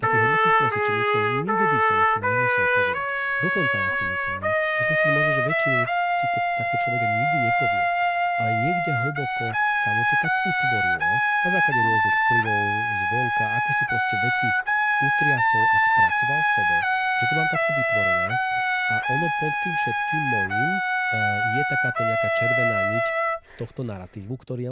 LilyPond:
\new Staff \with { instrumentName = "trumpet" } { \time 4/4 \tempo 4 = 82 a'4 gis'4 a'4 b'4 | cis''2 dis''4. e''8 | f''1~ | f''8 fis''8 gis''4 fis''4 gis''4 |
a''4 gis''2 fis''4 | gis''4 a''4 gis''4 fis''4 | e''4 fis''4 gis''2 | fis''2 e''2 | }